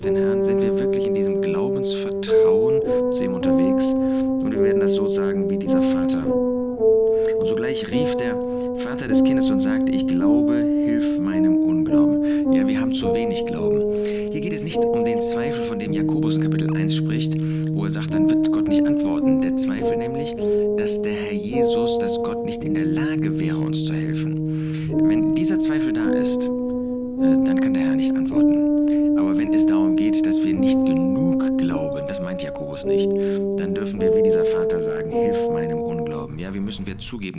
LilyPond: \new Staff \with { instrumentName = "tuba" } { \time 4/4 \tempo 4 = 53 g2 a8 b8 c'4 | g4 c'8 b8 a4 b4 | c'4 d'4 dis'8 d'8 c'8 ais8 | gis4 ais4 dis2 |
dis'8 d'8 c'8 ais8 gis4 ais4 | dis2 dis'4 b4 | c'4 d'4 dis'4 c'4 | cis'4 g4 a4 ais4 | }